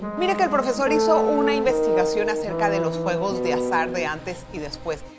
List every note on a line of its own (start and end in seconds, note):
0.00 0.81 G#3
0.85 1.65 A3
1.65 2.46 D#3
2.46 3.27 E3
3.27 4.08 B2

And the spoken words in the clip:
Mire que el profesor hizo una investigación acerca de los juegos de azar de antes y después.